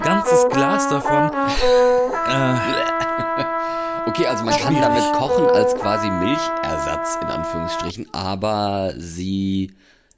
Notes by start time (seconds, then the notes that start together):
0.00 E4
0.24 B3
0.51 C#4
1.05 D4
1.32 C#4
1.59 B3
2.13 E4
4.47 D4
4.61 C#4
4.72 D4
5.27 B3
5.80 E4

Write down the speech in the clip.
ganzes Glas davon. äh, Okay, also man kann Schwierig. damit kochen als quasi Milchersatz in Anführungsstrichen, aber sie